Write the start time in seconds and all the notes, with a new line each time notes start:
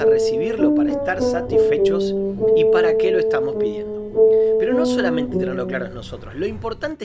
0.00 A3
0.58 D4
0.88 C#4
1.19 B3
1.51 A3
1.76 G3
2.39 A3
3.53 G#3
4.14 A3
4.70 B3
5.33 F#3